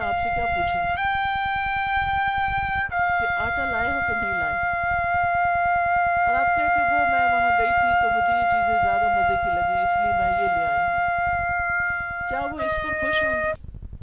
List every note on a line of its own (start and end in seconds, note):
0.00 0.96 F5
0.96 2.90 G5
2.90 12.58 F5
12.58 13.54 D#5